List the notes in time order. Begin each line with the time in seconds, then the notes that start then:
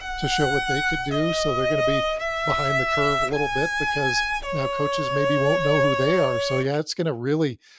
0.00 F#5
1.11 D#5
2.19 E5
3.32 G#5
4.42 C#5